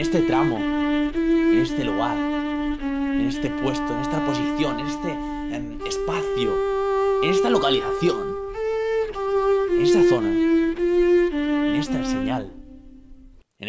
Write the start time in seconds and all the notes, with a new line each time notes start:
0.00 E4
0.56 D4
1.14 E4
1.68 D4
2.79 C#4
3.33 D4
5.79 G4
8.54 A4
9.14 G4
9.67 F4
10.19 E4
10.77 F4
11.31 D4
11.85 C4